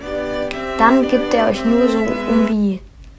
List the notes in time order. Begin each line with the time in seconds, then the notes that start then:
0.00 B3 D4 G4 D5
0.52 C4 E5
1.01 B3 D4 D5
1.53 C4 E5
1.79 A4
2.04 G#3 B3 B4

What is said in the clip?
Dann gibt er euch nur so um wie